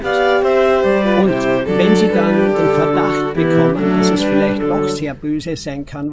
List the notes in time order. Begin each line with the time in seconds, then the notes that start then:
0.00 B3 G4 D5 F5
0.42 C4 C5 E5
0.83 G3 D5
1.03 F4 B4
1.24 C3 E4 G4 C5
1.65 F#3 D4 A4 D5
2.10 G3 B4
2.33 G4
2.51 D3 A4
2.93 F#4
3.34 E3 B3 E4 G4
3.74 F#3 A3 D4 A4
4.15 G3 B4
4.57 D3 F#3 A4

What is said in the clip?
ist. Und wenn sie dann den Verdacht bekommen, dass es vielleicht doch sehr böse sein kann,